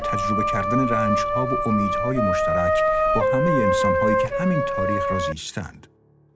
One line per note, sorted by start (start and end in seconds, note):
0.00 2.14 D5
2.14 3.20 D#5
3.20 4.27 C5
4.30 5.32 C#5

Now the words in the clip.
تجربه کردن رنجها و امیدهای مشترک با همه انسانهایی که همین تاریخ را زیستند.